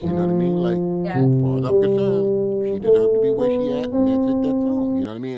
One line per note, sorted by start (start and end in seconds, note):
0.02 1.14 F3
1.14 1.67 C3
1.67 2.79 G3
2.83 3.37 A3
3.37 3.92 B3
3.92 5.04 C4